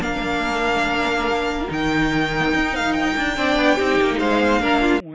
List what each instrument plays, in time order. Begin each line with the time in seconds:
0.00 cello A#3, viola D4, violin A#4 F5
1.69 cello D#3, viola D#4, violin G5
2.53 cello D#4
2.75 violin F5
2.92 violin G5
3.16 cello D4
3.36 cello C4, viola D4, violin D5
3.56 cello B3
3.75 cello C4, viola D#4, violin G4
4.01 cello A#3
4.19 cello G#3, violin C5 F5
4.59 cello A#3, viola D4, violin A#4
4.80 violin F4